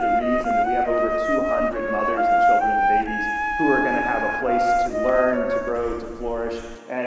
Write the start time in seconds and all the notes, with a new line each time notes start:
0.00 F5
0.20 D#5
0.43 F5
0.64 F#5
0.85 D#5
1.73 C#5
2.16 F5
2.59 G5
3.05 G#5
4.45 F5
4.90 D#5
5.33 C#5